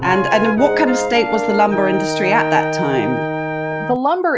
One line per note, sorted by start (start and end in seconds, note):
0.00 0.57 C#3
0.00 0.56 F4
0.00 0.30 C#5
0.00 0.57 G#5
0.30 0.58 B4
0.56 1.14 G#3
0.56 1.11 D#4
0.56 1.15 C5
0.56 0.85 F#5
0.86 1.70 F5
1.11 1.68 A#3
1.11 1.68 D4
1.11 3.96 A#4
1.68 3.95 D#3
1.68 3.96 D#4
1.68 3.96 G5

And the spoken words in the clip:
and and what kind of state was the lumber industry at that time? the lumber